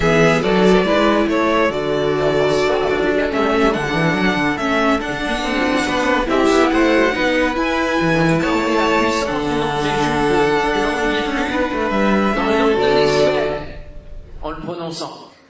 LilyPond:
<<
  \new Staff \with { instrumentName = "violin" } { \time 4/4 \tempo 4 = 141 e''4 d''2 cis''4 | d''2.~ d''8. e''16~ | e''8. fis''2 e''4 fis''16~ | fis''2~ fis''8. e''4 fis''16~ |
fis''4.~ fis''16 gis''2 a''16~ | a''4.~ a''16 fis''2~ fis''16~ | fis''1 | e''2 d''2 | }
  \new Staff \with { instrumentName = "violin" } { \time 4/4 gis'4 a'4 b'4 a'4~ | a'1~ | a'1~ | a'4.~ a'16 b'4 g'4 c''16~ |
c''8. b'2. cis''16~ | cis''4.~ cis''16 a'2~ a'16~ | a'2. b'4~ | b'4 a'2. | }
  \new Staff \with { instrumentName = "viola" } { \time 4/4 b4 fis'4 e'2 | fis'2.~ fis'8. cis'16~ | cis'8. d'2 cis'4 d'16~ | d'2~ d'8. e'4~ e'16~ |
e'8. dis'4 e'2~ e'16~ | e'4.~ e'16 d'2~ d'16~ | d'1~ | d'4 cis'4 fis'2 | }
  \new Staff \with { instrumentName = "cello" } { \time 4/4 e4 fis4 gis4 a4 | d2~ d8. d'4 a16~ | a8. d8 e8 fis8 d8 a4 d'16~ | d'8. c'4 b4 c'8 b8 a16~ |
a8. b4 e'4 e4 a16~ | a4.~ a16 d2~ d16~ | d4 d'4. cis'8 b8 a8 | g4 a4 d2 | }
>>